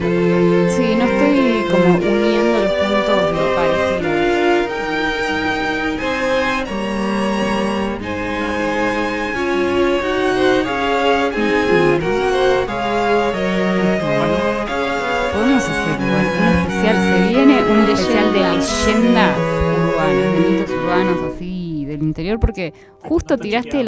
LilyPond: <<
  \new Staff \with { instrumentName = "violin" } { \time 4/4 \tempo 4 = 90 c''2. d''4~ | d''4 dis''4 f''4 g''4~ | g''4 gis''4 ais''2 | gis''2. fis''4 |
f''4 gis''4 fis''4 f''4 | dis''2 f''4 fis''4 | gis''4 fis''4 e''4 dis''4 | e''8 dis''8 cis''2 b'4 | }
  \new Staff \with { instrumentName = "violin" } { \time 4/4 a'4. ais'8 c''4 ais'4 | d''4 c''4 ais'2~ | ais'4 c''4 cis''2 | c''2 cis''4. c''8 |
cis''4 gis'4 ais'8 c''8 cis''4~ | cis''4 c''4 cis''2 | b'4 ais'4 gis'4 fis'4 | b'2 ais'4 fis'4 | }
  \new Staff \with { instrumentName = "viola" } { \time 4/4 f'4 c'4 f'2 | g'2 f'4 dis'4~ | dis'2 ais2 | dis'2 f'4 fis'4 |
gis'4 dis'8 f'8 fis'4 gis'4 | ais'4 gis'2 cis'4~ | cis'2 b8 cis'8 dis'8 cis'8 | b4 gis'4 fis'8 e'8 dis'4 | }
  \new Staff \with { instrumentName = "cello" } { \time 4/4 f4. g8 a8 f8 ais4 | b4 c'4 d'4 dis'4~ | dis'4 c'4 g2 | gis2 cis'4 dis'4 |
cis'4 c'4 ais4 gis4 | fis4 gis4 cis'8 b8 ais8 gis8 | fis8 f8 fis4 gis8 ais8 b8 ais8 | gis8 fis8 e4 fis4 b,4 | }
>>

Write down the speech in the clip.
la contó. sí, no estoy como uniendo los puntos de No, parecidos. Como, como un duendecito que, que vos si te lo cruzás te ofrece un, eh, un trato o una travesura. Depende de lo que, la decisión que vos tomes. Ajá. Capaz no, ah, capaz estoy diciendo Podemos hacer igual un especial, se viene un especial de Leyendas. urbanas, de mitos urbanos así del interior, porque justo no tiraste chequeado.